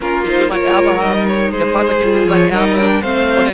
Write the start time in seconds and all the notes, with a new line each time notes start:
0.00 A#3 C#4 F4 A#4
0.25 D#4 C5
0.50 F4 A#4 C#5
0.77 G#3
0.98 G3 D#4 D#5
1.27 C#5
1.51 G#3 G#4 C5
2.02 G3 F4
2.26 F3 C#5
2.50 G3 D#4 A#4 D#5
2.77 D4 G5
3.01 A3 C4 C5 F5